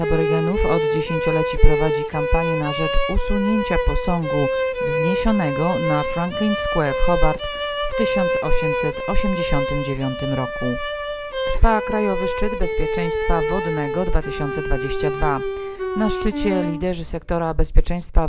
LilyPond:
\new Staff \with { instrumentName = "violin" } { \time 4/4 \tempo 4 = 114 gis'4 a'4 b'4 a'4 | b'4 cis''4 b'2 | c''4 b'4 c''2 | d''4 c''4 d''4 c''4 |
b'4 c''2 d''4~ | d''4. c''8 b'2 | a'2. g'4~ | g'2 fis'4 d'4 | }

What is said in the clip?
aborygenów od dziesięcioleci prowadzi kampanię na rzecz usunięcia posągu wzniesionego na Franklin Square w Hobart w 1889 roku. Trwa Krajowy Szczyt Bezpieczeństwa Wodnego 2022. Na szczycie liderzy sektora bezpieczeństwa